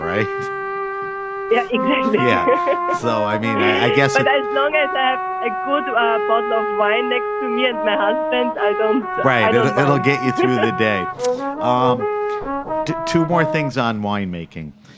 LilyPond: \new Staff \with { instrumentName = "trombone" } { \time 4/4 \tempo 4 = 140 g'1 | c'4 f'2 dis'4 | cis'4 gis'2 fis'4~ | fis'2 gis'2~ |
gis'2 dis'2 | gis'4 fis'2.~ | fis'2 b8 cis'8 dis'8 b8 | gis'4 cis'8 dis'8 e'4 dis'4 | }